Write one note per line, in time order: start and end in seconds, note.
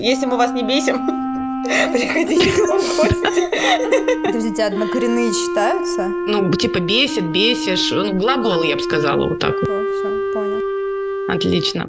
0.00 2.32 C4
2.32 3.50 F4
3.55 4.72 D#4
4.72 7.02 F4
7.02 8.20 D#4
8.23 9.40 F4
9.40 11.75 G4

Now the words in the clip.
Если мы вас не бесим, приходите к нам в гости. Подождите, однокоренные читаются? Ну, типа бесит, бесишь. Ну, глагол, я бы сказала, вот так. Все, все, понял. Отлично.